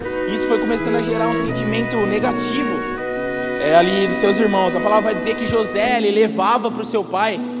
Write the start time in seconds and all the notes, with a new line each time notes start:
0.00 B3 D#4 F#4 B4
0.71 E3 E4 G#4
1.10 A#4 C#5
1.46 B2 F#4 B4 D#5
2.21 F#3 A#4 C#5
2.94 B3 B4 D#5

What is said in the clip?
Isso foi começando a gerar um sentimento negativo é, ali dos seus irmãos. A palavra vai dizer que José ele levava para o seu pai